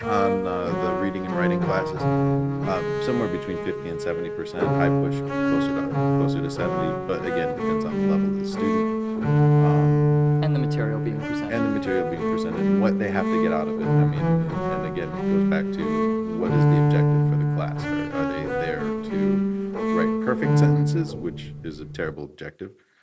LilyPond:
\new Staff \with { instrumentName = "double bass" } { \time 4/4 \tempo 4 = 91 ais4 fis4 f8 dis8 cis4 | gis2. cis4 | cis'4 cis4 fis4 b8 a8 | g4 a4 d2~ |
d4 d'8 cis'8 b8 a8 g4 | a4 d8 e8 fis4 g4 | a4 d2 d'8 cis'8 | b8 a8 g4 a4 d4 | }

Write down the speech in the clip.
on uh, the reading and writing classes. Uh, somewhere between fifty and seventy percent. I push closer to closer to seventy, but again depends on the level of the student. Um, And the material being presented. and the material being presented and what they have to get out of it. I mean, and- and again, it goes back to what is the objective for the class? Are, are they there to write perfect sentences, which is a terrible objective?